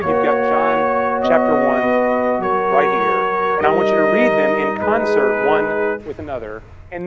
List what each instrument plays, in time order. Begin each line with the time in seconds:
0.00 tuba A#3, trombone F#4, trumpet C#5, horn C#5
1.22 tuba B3, trumpet D#5
1.79 horn B4
2.38 tuba F#3, horn A#4, trumpet C#5
3.59 tuba G3, trombone D#4, trumpet D#5
4.80 tuba G#3, horn G#4, trumpet B4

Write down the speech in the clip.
You've got John chapter 1 right here. And I want you to read them in concert, one with another, and